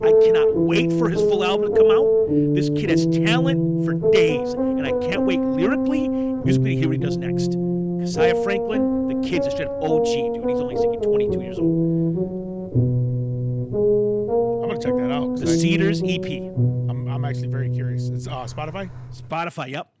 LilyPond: \new Staff \with { instrumentName = "tuba" } { \time 4/4 \tempo 4 = 105 a4 e4 gis4 a4 | d4 e2 a8 b8 | c'8 b8 c'2~ c'16 c8.~ | c16 f2 ais4 c'8.~ |
c'16 cis'4 ais4 b8 ais8 gis8 fis16~ | fis16 e4 fis4 b,4.~ b,16 | gis4 ais4 b4 e4 | fis4 b,2. | }